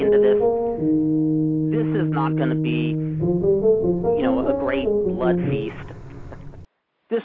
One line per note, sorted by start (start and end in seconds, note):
0.00 0.40 G#3
0.40 0.77 A#3
0.77 3.19 D#3
3.21 3.41 F3
3.41 3.61 G3
3.61 3.81 A3
3.82 4.02 F3
4.03 4.21 A#3
4.21 4.41 C4
4.44 4.83 C#4
4.83 5.03 G#3
5.03 5.22 F#3
5.22 5.42 F3
5.43 5.63 C#3